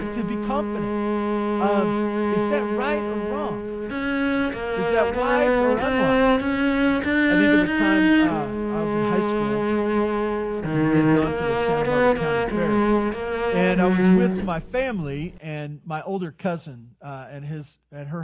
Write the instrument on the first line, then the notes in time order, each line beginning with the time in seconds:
cello
0.00 G#3
3.89 C#4
4.53 A#3
5.14 B3
5.81 C4
6.40 C#4
7.04 D4
7.66 D#4
8.29 G#3
10.64 D#3
11.23 A#3
11.85 B3
12.16 A#3
12.50 G#3
13.12 A#3
13.75 F#3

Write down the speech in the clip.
To be confident. Um, is that right or wrong? Is that wise or unwise? I think of a time uh, I was in high school and we had gone to the Santa Barbara County Fair. And I was with my family and my older cousin uh, and his and her